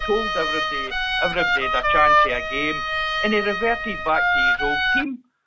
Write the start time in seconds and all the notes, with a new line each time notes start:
0.00 D#5
0.90 F#5
1.36 F5
1.60 D#5
1.82 D5
2.28 D#5
4.13 F5
4.58 F#5